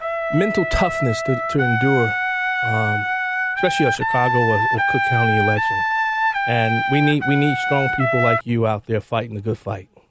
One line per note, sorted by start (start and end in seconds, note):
0.00 1.57 E5
1.57 3.56 F#5
3.56 3.96 G5
4.00 4.77 A5
4.77 5.57 G5
5.57 6.33 A5
6.33 7.13 G5
7.20 7.99 F#5
7.99 8.39 E5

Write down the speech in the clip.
mental toughness to to endure, um, especially a Chicago or, or Cook County election. And we need we need strong people like you out there fighting the good fight.